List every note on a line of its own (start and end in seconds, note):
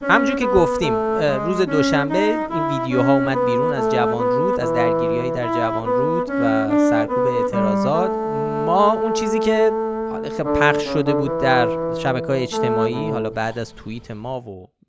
0.01 0.40 C#4
0.40 0.80 B3
0.80 1.22 A3
1.27 1.66 G#3
1.66 2.07 C#4
2.09 2.49 D#4
2.49 2.89 E4
2.89 3.31 C#4
3.32 3.74 B3
3.75 4.17 A3
4.17 4.58 B3
4.59 5.41 E3
5.41 5.82 E4
5.84 6.25 B3
6.26 6.67 C#4
6.67 7.07 D4
7.07 7.49 B3
7.51 7.91 G3
7.91 10.41 A3
10.42 10.83 D3
10.83 11.04 C#3
11.04 11.23 D3
11.23 12.48 E3
12.51 12.90 A3
12.90 13.31 A2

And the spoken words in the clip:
همونجور که گفتیم روز دوشنبه این ویدیوها اومد بیرون. از جوان رود از درگیریایی در جوان رود و سرکوب اعتراضات. ما اون چیزی که پخش شده بود در شبکه های اجتماعی حالا بعد از توییت ما و